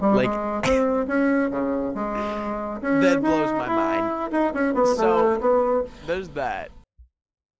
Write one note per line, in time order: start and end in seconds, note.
0.00 0.21 G3
0.21 0.63 G#3
0.63 1.06 C4
1.07 1.50 C#4
1.50 1.93 C#3
1.94 2.81 G#3
2.81 3.22 C#4
3.22 3.65 D#4
3.66 4.31 E4
4.31 4.53 D#4
4.53 4.74 C#4
4.74 4.95 B3
4.97 5.40 A3
5.40 5.83 B3